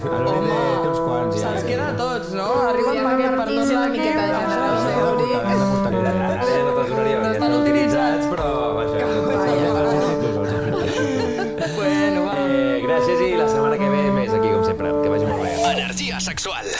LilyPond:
\new Staff \with { instrumentName = "bassoon" } { \time 4/4 \tempo 4 = 122 e1~ | e4 b4 c'4 cis'4 | dis'4 e'4 b4 g4 | fis4 b4 a4 d'4~ |
d'4 d2.~ | d1 | d'4 cis'4 b4 a4 | g4 a4 d2 | }